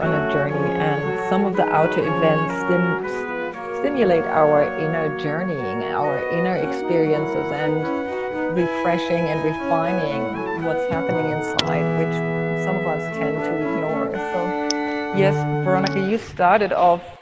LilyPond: <<
  \new Staff \with { instrumentName = "trumpet" } { \time 4/4 \tempo 4 = 119 fis'4 cis''2 b'4 | cis''4 ais'4 b'4 cis''4~ | cis''1 | dis''4 fis''2.~ |
fis''4 gis''2. | fis''8 gis''16 a''16 fis''2 e''4~ | e''1 | fis''1 | }
  \new Staff \with { instrumentName = "horn" } { \time 4/4 cis'4 gis'4 a'4 gis'4~ | gis'4 fis'4. f'8 fis'4~ | fis'2. ais'4 | b'4 fis'4 ais'4 b'4~ |
b'2. cis''4~ | cis''8 a'8 b'4. a'8 gis'4~ | gis'2 a'2~ | a'1 | }
  \new Staff \with { instrumentName = "saxophone" } { \time 4/4 a4 cis'4 fis'4 dis'4 | cis'2 b4 ais4~ | ais2. fis'4~ | fis'4 cis'8 dis'8 e'4 dis'8 e'8 |
fis'8 dis'8 e'2.~ | e'4. cis'8 dis'4 b4~ | b2 cis'8 d'8 e'8 cis'8 | d'2. cis'4 | }
  \new Staff \with { instrumentName = "double bass" } { \time 4/4 fis4 f4 fis4 gis8 fis8 | f4 fis4 gis4 ais4 | fis1 | b4 ais4 fis4 b8 cis'8 |
dis'8 b8 e'4. dis'8 cis'8 b8 | a8 fis8 b4 b,4 e4~ | e2 a8 b8 cis'8 a8 | d'2 d2 | }
>>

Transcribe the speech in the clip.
on a journey, and some of the outer events stim- stimulate our inner journeying, our inner experiences, and refreshing and refining what's happening inside, which some of us tend to ignore. So, yes, Veronica, you started off